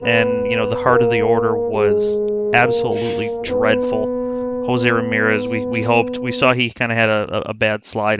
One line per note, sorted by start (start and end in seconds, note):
0.01 0.88 B3
0.89 1.73 A#3
1.73 2.60 G#3
2.60 3.47 A#3
3.48 6.52 B3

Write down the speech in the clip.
And you know the heart of the order was absolutely dreadful. Jose Ramirez, we, we hoped we saw he kind of had a, a bad slide